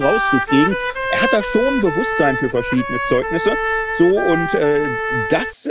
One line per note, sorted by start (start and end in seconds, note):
0.00 0.46 G4
0.47 0.69 A4
0.69 0.93 B4
0.94 1.39 C5
1.39 1.84 B4
1.84 2.53 A4
2.54 2.76 B4
2.76 3.21 C#5
3.21 4.13 A4
4.16 4.60 G4
4.60 5.53 A4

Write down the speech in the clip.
rauszukriegen. Er hat da schon Bewusstsein für verschiedene Zeugnisse. So und äh, das